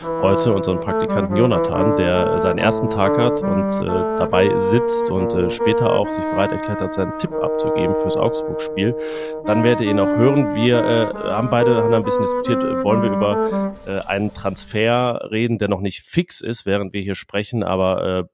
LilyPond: \new Staff \with { instrumentName = "bassoon" } { \time 4/4 \tempo 4 = 140 e2 a8 g8 f8 e8 | d4 a4 a,4 d4 | g4 a4 ais2 | ais,4 ais4 dis'2~ |
dis'4 dis2.~ | dis2 dis'4 d'4~ | d'4 dis'4 gis4 ais4 | b4 c'4 g4 a8 g8 | }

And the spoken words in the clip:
heute, unseren Praktikanten Jonathan, der seinen ersten Tag hat und äh, dabei sitzt und äh, später auch sich bereit erklärt hat, seinen Tipp abzugeben fürs Augsburg-Spiel. Dann werdet ihr ihn auch hören. Wir äh, haben beide haben ein bisschen diskutiert, äh, wollen wir über äh, einen Transfer reden, der noch nicht fix ist, während wir hier sprechen, aber äh,